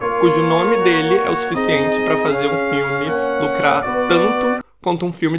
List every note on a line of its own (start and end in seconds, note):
0.00 1.53 A#3
0.00 0.78 F4
0.00 1.53 A#4
0.00 1.54 C#5
0.78 1.54 F#4
1.53 2.29 C4
1.53 2.31 D#4
1.53 3.07 G#4
1.53 2.29 D#5
2.29 3.06 C#4
2.29 3.83 C#4
2.29 3.06 F5
3.06 3.83 A#3
3.06 3.85 C#5
3.06 3.81 F#5
3.81 4.61 B3
3.81 4.60 F#4
3.81 4.61 B4
3.81 4.58 D5